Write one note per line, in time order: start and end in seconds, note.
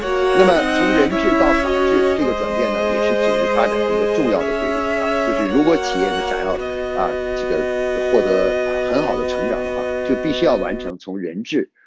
0.00 0.55 A#3
0.00 0.55 F#4
0.00 0.55 C#5
0.00 1.10 F#5
0.55 1.09 C4
0.55 1.09 D#4
0.55 1.09 D#5
1.10 2.19 C#4
1.10 1.63 E4
1.10 2.18 C#5
1.10 1.65 E5
1.63 2.17 F#4
1.63 4.38 D#5
2.18 4.35 G#3
2.18 5.46 G#4
2.18 4.36 C5
4.35 5.45 C#4
4.35 6.57 C#5
4.35 5.48 E5
5.45 6.55 A#3
5.45 10.90 F#4
5.45 6.58 F#5
6.57 10.90 B3
6.57 10.90 B4
6.57 10.90 D#5